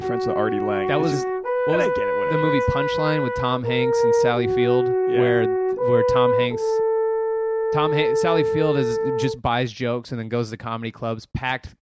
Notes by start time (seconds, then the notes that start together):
0.00 F#4
1.44 B4
3.63 A#4
4.33 F#4
5.77 B4
6.50 A4